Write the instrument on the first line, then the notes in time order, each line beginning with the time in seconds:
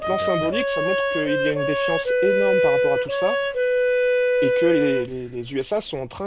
clarinet
0.00 D#5
0.51 C#5
1.26 C5
1.54 C#5
2.05 B4
3.07 C#5
3.54 B4